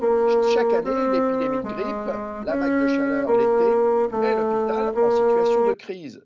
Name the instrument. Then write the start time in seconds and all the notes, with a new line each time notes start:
bassoon
0.00 A#3
0.83 C4
1.63 G#3
2.47 C#4
3.26 A#3
4.11 A3
4.94 A#3